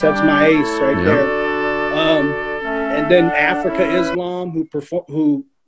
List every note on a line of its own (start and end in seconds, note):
0.00 0.52 G3
0.00 0.13 A#3
0.00 0.50 G4
0.00 0.52 D5
0.13 0.52 D4
0.50 1.05 A3
0.50 1.05 E4
0.50 3.89 A4
0.50 1.05 C#5
1.05 2.61 D3
1.05 2.60 F#4
1.05 2.63 D5
2.60 3.13 A3
2.60 3.12 C#4
2.60 3.12 E5
3.12 3.65 D4
3.12 3.62 F#5
3.62 4.15 C#4
3.62 4.15 E4
3.62 4.14 E5
3.92 4.15 B4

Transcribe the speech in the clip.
That's my ace right Yep. there. Um, and then Africa Islam, who perform, who